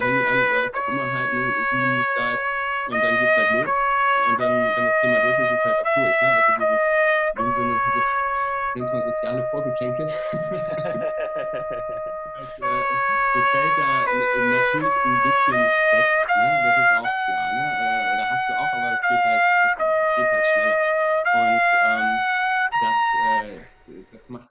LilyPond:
\new Staff \with { instrumentName = "trumpet" } { \time 4/4 \tempo 4 = 82 b'4 cis''2. | dis''4 cis''4 dis''2 | e''4 dis''4 cis''2 | dis''1~ |
dis''4~ dis''16 cis''2 b'8.~ | b'16 cis''4 dis''4 f''4 fis''8.~ | fis''2 f''4 dis''4~ | dis''4 f''4 fis''4 ais''4 | }